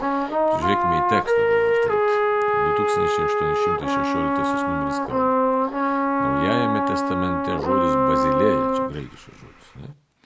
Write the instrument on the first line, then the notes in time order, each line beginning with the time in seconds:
trombone
0.00 C#4
0.30 D#4
0.61 F4
1.26 A#4
1.89 G#4
3.81 C#4
5.09 C4
5.71 C#4
7.64 C4